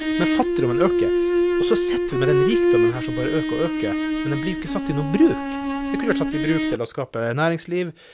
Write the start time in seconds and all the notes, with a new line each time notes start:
0.00 D#4
0.41 F4
2.10 F#4
2.50 F4
2.94 D#4
4.66 C#4
6.32 D#4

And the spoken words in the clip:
Men fattigdommen øker. Og så sitter vi med den rikdommen her som bare øker og øker, men den blir jo ikke satt i noe bruk. Den kunne vært satt i bruk til å skape næringsliv,